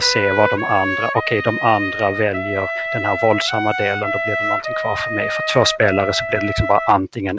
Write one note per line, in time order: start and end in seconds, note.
0.00 0.57 B4
0.57 1.14 C#5
1.14 2.30 D#5
2.32 3.47 E5
3.47 4.03 F#5
4.03 4.61 E5
4.63 5.78 D#5
5.79 6.93 E5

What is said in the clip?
se vad de andra, okej okay, de andra väljer den här våldsamma delen, då blir det någonting kvar för mig. För två spelare så blir det liksom bara antingen